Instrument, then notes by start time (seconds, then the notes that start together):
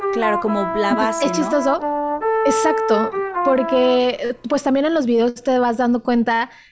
trombone
0.00 G4
0.22 F4
0.47 E4
1.79 D4
2.21 A4
3.12 G4
3.34 F4
3.56 E4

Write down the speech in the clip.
Claro, como la base. Es chistoso. Exacto, porque pues también en los videos te vas dando cuenta